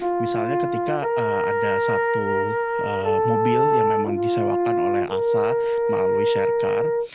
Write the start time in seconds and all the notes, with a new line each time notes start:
0.00 F4
1.01 A#4
3.04 A4
4.07 F4
5.09 A#4